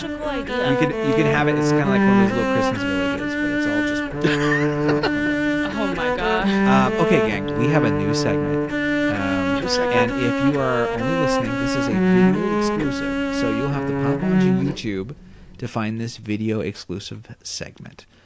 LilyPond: \new Staff \with { instrumentName = "cello" } { \time 4/4 \tempo 4 = 131 d'8 cis'8 b4 a4 d4 | g4 c'4 cis'4 d'4~ | d'4 d2 d'4~ | d'8 cis'8 b8 a8 g4 a4 |
d2. d'4 | cis'4 b4 cis'4 ais4 | c'4 cis'4 fis4 gis4 | cis'2 cis4 fis4 | }